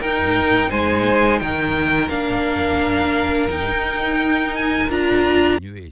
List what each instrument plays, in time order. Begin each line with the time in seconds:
0.00 cello D#4, viola D#4, violin A#4 G5
0.70 cello G#3, violin C5 G#5
1.39 cello D#3, violin A#4 G5
2.09 cello A#3, viola D4, violin F5
3.48 viola D#4, cello D#4, violin G5
4.55 violin G#5
4.89 cello D4, viola F4, violin A#5